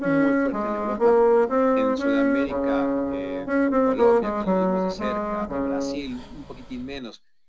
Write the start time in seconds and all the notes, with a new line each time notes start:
0.00 C#4
0.52 G#3
0.98 A#3
1.49 C4
1.98 C#4
2.48 C#3
3.46 C#4
3.70 C4
3.97 A#3
4.21 G#3
4.45 F#3
4.98 G#3
5.48 C#3